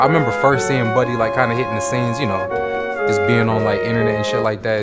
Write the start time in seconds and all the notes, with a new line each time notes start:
0.00 G#3 G#4 B4 F5
0.50 F#3 A4 C#5 F#5
0.77 F#4
1.00 C#4 F4 G#5
2.48 A#3 F#4 F#5
2.95 G#3 G#4 F5
3.48 F#3 A#4 D#5
3.97 G#3 G#4 C5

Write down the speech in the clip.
I remember first seeing Buddy like kind of hitting the scenes. You know, just being on like internet and shit like that.